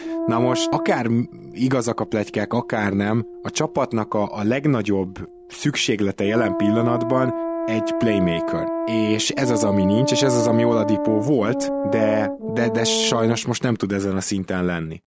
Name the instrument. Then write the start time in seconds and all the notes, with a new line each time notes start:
horn
0.00 E4
1.02 F4
6.18 E4
9.30 D4
11.38 C#4
12.39 A3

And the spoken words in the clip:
Na most, akár igazak a pletykák, akár nem, a csapatnak a, a legnagyobb szükséglete jelen pillanatban egy playmaker. És ez az, ami nincs, és ez az, ami Oladipo volt, de, de, de sajnos most nem tud ezen a szinten lenni.